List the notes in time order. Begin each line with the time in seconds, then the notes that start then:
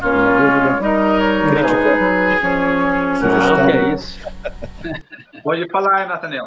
0.00 A#3 C#4 F4 C#5
0.42 G#3
0.79 G3 D#4 A#4 D#5
1.19 C#5
1.61 G#3 G#4 B4
1.98 F#3
2.40 F3 C#4 C#5
3.20 F#3 F#4 A#4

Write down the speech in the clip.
Alguma dúvida? Crítica? Não. Sugestão? Não, que é isso. Pode falar, Natanael.